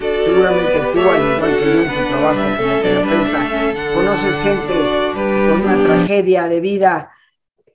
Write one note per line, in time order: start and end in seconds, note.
0.00 0.24 D4
0.00 0.70 F#4
0.00 0.47 A4
0.00 0.94 D5
0.26 0.47 C#4
0.47 0.93 B3
0.47 0.95 B4
0.70 1.41 G4
0.93 1.38 A3
0.93 1.17 C#5
0.93 1.41 E5
1.17 1.40 B4
1.38 1.60 D4
1.38 1.63 F#4
1.38 1.86 A4
1.38 2.35 F#5
1.60 1.83 C#4
1.60 1.86 E4
1.86 2.11 B3
1.86 2.59 D4
1.86 2.56 B4
2.12 2.33 A3
2.33 2.56 G3
2.33 2.83 E5
2.57 2.80 A3
2.57 2.83 C#4
2.57 3.03 A4
2.83 3.02 F#3
2.83 3.50 D4
2.83 3.06 D5
3.02 3.25 G3
3.02 3.26 B4
3.02 3.74 E5
3.27 3.73 A3
3.27 4.69 A4
3.50 3.73 C#4
3.73 5.13 D3
3.73 5.61 D4
3.73 4.67 F#5
4.67 5.16 F#4
4.67 5.14 D5
5.14 5.84 G3
5.14 5.63 G4
5.14 5.61 B4
5.61 6.07 B3
5.61 6.07 D4
5.61 6.07 G4
5.87 6.07 F3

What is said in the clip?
seguramente tú, al igual que yo en tu trabajo como terapeuta, conoces gente con una tragedia de vida